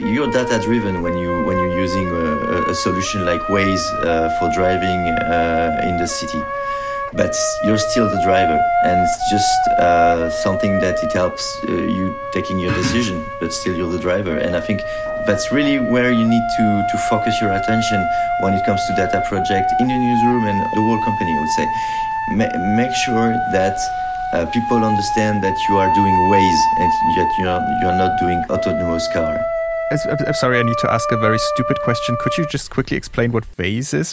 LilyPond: \new Staff \with { instrumentName = "flute" } { \time 4/4 \tempo 4 = 59 ais'4 c''4 cis''4 dis''4 | f''2 cis''4 dis''4 | f''4 fis''8 f''8 dis''4 cis''4~ | cis''2 dis''2 |
f''2. fis''8 gis''8 | a''2 fis''2 | gis''4 a''2 fis''4 | e''2 d''2 | }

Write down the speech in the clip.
You're data driven when you when you're using a, a solution like Waze uh, for driving uh, in the city, but you're still the driver, and it's just uh, something that it helps uh, you taking your decision, but still you're the driver. And I think that's really where you need to to focus your attention when it comes to data project in your newsroom and the whole company. I would say, Ma make sure that uh, people understand that you are doing Waze and yet you are, you are not doing autonomous car. I'm sorry, I need to ask a very stupid question. Could you just quickly explain what Waze is?